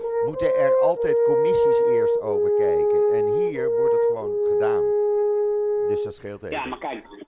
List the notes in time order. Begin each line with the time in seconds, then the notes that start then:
0.00 A#4
0.33 C5
0.96 A#4
2.23 G#4
3.54 A#4
4.20 G#4